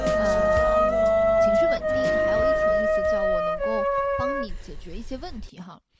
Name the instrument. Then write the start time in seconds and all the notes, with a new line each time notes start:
flute
0.00 D#5
0.89 E5
1.80 D#5
3.58 C#5